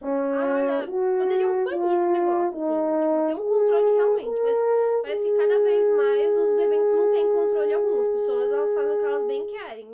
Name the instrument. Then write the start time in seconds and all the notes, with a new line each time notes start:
horn
0.01 C#4
0.86 F#4
1.70 F4
2.52 D#4
3.36 G#4
4.23 A#4
5.06 G#4